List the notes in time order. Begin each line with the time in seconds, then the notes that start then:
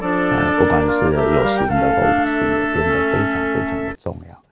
0.00 F3 D4 A4 D5
0.55 A#3
0.86 F4
1.10 A3 G4 A#4 E5
1.41 G3 F5
1.56 G5
1.66 A3 C#4 A4 F5
1.98 D4
2.25 E5
2.84 C#4